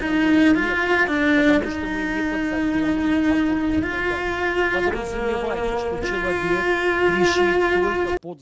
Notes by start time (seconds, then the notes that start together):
0.00 D#4
0.55 F4
1.07 D4
1.64 D#4
3.82 F4
4.93 A#3
6.02 F4